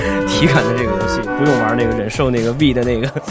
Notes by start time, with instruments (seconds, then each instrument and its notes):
0.00 bassoon G3, clarinet D4, flute B4, oboe B4
0.23 bassoon F#3
0.43 bassoon E3, clarinet G4, flute C#5
0.84 bassoon F#3, clarinet F#4, oboe A#4
1.05 clarinet E4
1.23 bassoon B2, clarinet D4, oboe F#4, flute B4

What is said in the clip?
体感的这个游戏，不用玩那个忍受那个 V 的那个